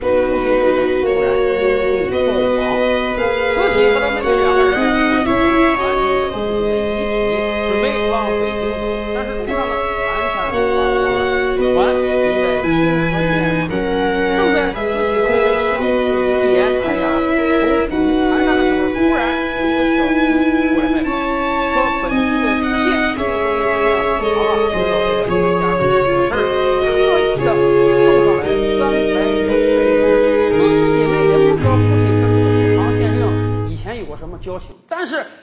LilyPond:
<<
  \new Staff \with { instrumentName = "violin" } { \time 4/4 \tempo 4 = 57 b'4 cis''4 dis''4 f''4 | fis''4 e''8 dis''2~ dis''8~ | dis''4 e''4 fis''4 dis''4 | gis''4 fis''4 e''4 dis''4 |
e''4 fis''4 gis''2 | a''4 gis''8 fis''8 e''4 dis''4 | cis''4 dis''4 cis''4 dis''4 | b'4 ais'4 gis'2 | }
  \new Staff \with { instrumentName = "viola" } { \time 4/4 fis'2 b'2 | cis''8 dis''8 cis''4 c''2~ | c''4 cis''2 b'4~ | b'4 ais'4 b'2~ |
b'8 ais'8 b'2. | cis''4 dis''4 cis''4. c''8 | cis''4 c''8 ais'8 gis'4 ais'4~ | ais'8 gis'4 g'8 dis'2 | }
  \new Staff \with { instrumentName = "viola" } { \time 4/4 dis'4 fis'2 gis'4 | fis'8 dis'8 e'8 fis'8 gis'2~ | gis'2 fis'2 | e'8 dis'8 cis'4 gis'4 fis'4 |
e'4 fis'4 e'2~ | e'4 dis'4 gis'4 a'8 gis'8~ | gis'8 fis'16 f'16 fis'4 f'4 dis'4~ | dis'4.~ dis'16 cis'16 b2 | }
  \new Staff \with { instrumentName = "tuba" } { \time 4/4 b4 ais4 b4 ais8 gis8 | ais8 c'8 cis'4 gis2~ | gis4 cis'4 ais4 b4 | e4 fis4 gis8 ais8 b4 |
cis'4 dis'4 e'4 dis'4 | cis'4 c'4 cis'4 gis8 fis8 | f8 cis8 gis4 cis4 g4 | gis4 dis4 gis,2 | }
>>